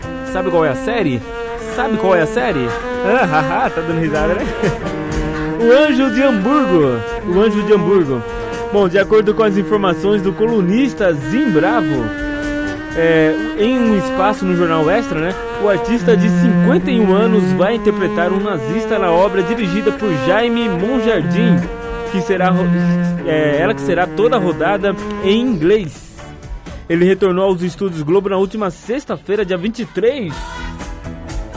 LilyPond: \new Staff \with { instrumentName = "cello" } { \time 4/4 \tempo 4 = 75 c'4. ais8 a4 ais8 b8 | c'8 ais8 gis8 ais8 dis4 dis'8 d'8 | c'8 ais8 gis4 ais4 dis4~ | dis2 dis'4 d'4 |
dis'4 c'4 cis'4 ais4 | f4 fis4 gis4 a4 | ais8 cis'8 c'8 ais8 a8 f8 ais4 | f4 cis4 dis4 gis4 | }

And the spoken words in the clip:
Sabe qual é a série? Sabe qual é a série? Ah, haha, tá dando risada, né? o Anjo de Hamburgo. O Anjo de Hamburgo. Bom, de acordo com as informações do colunista Zim Bravo, é, em um espaço no jornal Extra, né, o artista de 51 anos vai interpretar um nazista na obra dirigida por Jaime Monjardim, que será é, ela que será toda rodada em inglês. Ele retornou aos estúdios Globo na última sexta-feira, dia 23.